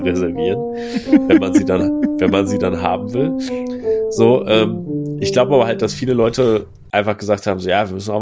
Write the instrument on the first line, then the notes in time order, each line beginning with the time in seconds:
tuba
0.00 C4
0.34 A#3
1.05 C4
1.76 D4
2.45 B3
3.14 C4
3.47 B3
3.83 A3
4.15 G3
4.51 F3
4.86 D3
5.19 G3